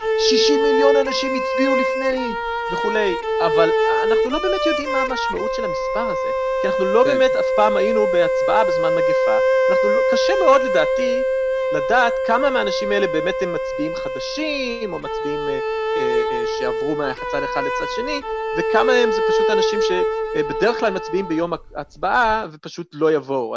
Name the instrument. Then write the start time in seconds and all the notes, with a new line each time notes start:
violin
0.00 A4
1.05 C5
2.15 A#4
3.22 A4
4.30 D5
4.84 C5
5.08 A#4
5.37 C5
15.02 A4
17.17 B4
18.21 A4